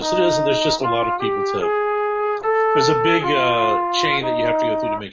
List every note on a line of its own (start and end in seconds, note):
0.00 0.80 D#4
0.83 1.20 F4
1.20 1.60 G4
1.61 2.41 G#4
2.43 3.23 A4
3.23 4.21 F4
4.21 5.01 D#4